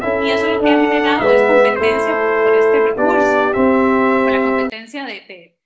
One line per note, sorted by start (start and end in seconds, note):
0.00 0.59 C#4
0.00 0.60 E4
0.00 1.21 A4
0.00 0.59 E5
0.59 1.18 D4
0.59 1.19 D4
0.59 1.19 F#5
1.19 1.78 G#3
1.19 1.78 B3
1.19 1.77 B4
1.19 1.75 E5
1.75 2.96 A3
1.75 2.96 E4
1.75 2.94 A4
1.75 2.93 C5
2.95 3.55 B3
2.95 3.53 D4
2.95 4.70 G4
2.95 3.53 D5
3.53 4.70 C4
3.53 4.70 E5